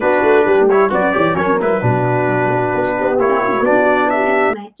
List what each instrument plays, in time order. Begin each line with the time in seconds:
0.00 tuba B3, trombone D4, horn F#4, trumpet B4
0.22 tuba A3
0.44 tuba G3, horn G4
0.69 trombone E4, trumpet C#5
0.89 tuba F#3, trombone F#4, horn B4, trumpet D5
1.12 tuba E3, trombone G4, horn C#5
1.34 tuba F#3, trombone C#4, horn A#4, trumpet C#5
1.60 trombone E4, trumpet B4
1.81 tuba B2, trombone D4, horn F#4
2.74 tuba B3
2.96 horn G4
3.18 tuba A#3, trombone E4, trumpet C#5
3.40 horn F#4
3.60 tuba B3, trombone D4, trumpet D5
4.10 horn G4, trumpet E5